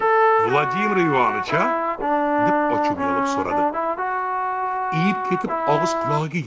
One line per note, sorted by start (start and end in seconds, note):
0.00 0.48 A4
0.48 1.48 F#4
1.49 1.98 E4
2.01 2.96 D4
2.96 3.46 C#4
3.49 3.73 D4
3.73 3.97 E4
3.97 5.46 F#4
5.48 6.21 E4